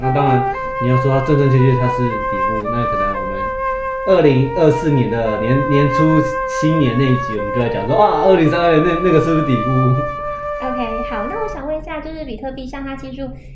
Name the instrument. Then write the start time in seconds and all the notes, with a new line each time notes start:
flute
0.01 G4
0.53 C5
1.57 B4
2.09 C5
2.63 D5
3.14 C5
4.21 A#4
5.25 C5
6.82 C#5
7.36 C5
7.63 A#4
7.87 A4
8.42 D5